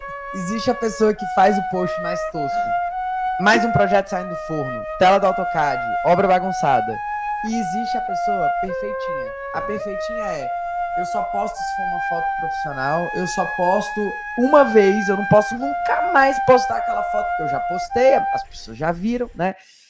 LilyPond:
\new Staff \with { instrumentName = "flute" } { \time 4/4 \tempo 4 = 104 cis''2 fis''4 dis''4 | f''4 fis''4 f''4 dis''4~ | dis''4 f''2 fis''4 | gis''4 fis''4 f''4 c''4 |
cis''4 dis''4 f''2 | g''2 gis''2~ | gis''4 g''2 f''4 | g''4 f''2 g''4 | }